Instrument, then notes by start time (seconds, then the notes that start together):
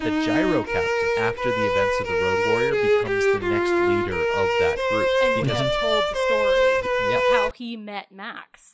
violin
0.00 D#4
0.65 A#4
1.36 B4
2.03 A#4
2.71 G#4
3.07 G4
3.41 F4
4.11 A#4
4.75 C5
5.47 D5
6.13 C5
6.81 B4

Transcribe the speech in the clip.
The gyro captain, after the events of the road warrior, becomes the next leader of that group. and because have told the story yeah. of how he met Max.